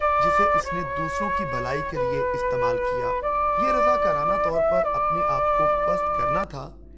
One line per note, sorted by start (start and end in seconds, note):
0.00 0.62 D5
0.65 1.94 C#5
1.94 3.22 B4
3.22 4.51 D5
4.52 4.84 E5
4.84 6.44 D5